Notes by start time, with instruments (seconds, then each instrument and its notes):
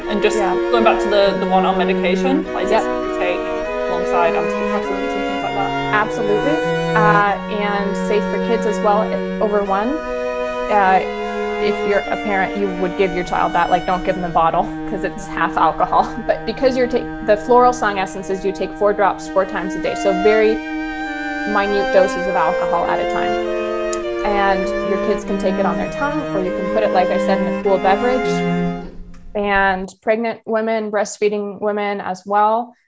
0.00 cello A#3, viola F4, violin A#4 C#5
1.23 cello F#3, viola F#4
2.43 cello B3, viola D#4, violin F#4 D#5
3.05 cello A#3
3.64 cello B3, viola G#4, violin B4
4.25 cello G#3
4.83 cello C#4, violin F5
5.42 cello C#3, viola F#4, violin A#4
6.02 cello D#3, violin B4 F#5
6.64 cello E3
7.21 cello F#3, violin A#4 C#5
9.62 cello B3, violin B4 D#5
10.81 cello G#3, viola G#4, violin F5
12.03 cello A#3, viola D4, violin A#4
12.62 violin F#5
13.25 cello D#3, viola D#4
14.43 violin G5
19.25 cello D#4
19.84 violin F5
20.43 violin G5
21.05 cello D4
21.65 cello C4, violin C5
22.23 cello A#3
22.84 cello A3, viola F4, violin F5
23.44 violin D#5
24.02 cello A#3, violin A#4 D5
24.64 cello G#3
25.22 cello G3, viola D#4, violin D#5
25.86 cello D#3
26.43 cello G#3, violin C5
27.05 cello G3
27.63 cello G#3, viola C4, violin G#4 F5
28.23 cello F3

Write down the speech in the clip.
And just Yeah. going back to the the one on medication, like is Yep. it safe to take alongside antidepressants and things like that? absolutely uh, and safe for kids as well over one uh, if you're a parent you would give your child that like don't give them the bottle because it's half alcohol. But because you're take the floral song essences you take four drops four times a day so very minute doses of alcohol at a time. And your kids can take it on their tongue or you can put it like i said in a cool beverage. And pregnant women breastfeeding women as well.